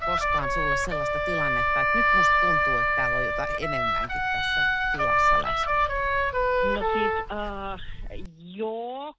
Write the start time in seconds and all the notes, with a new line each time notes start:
0.00 E5
0.20 D5
0.41 C#5
0.90 D5
3.61 E5
4.08 F#5
4.98 D5
5.43 E5
5.66 D5
5.88 C#5
6.32 B4
6.80 A4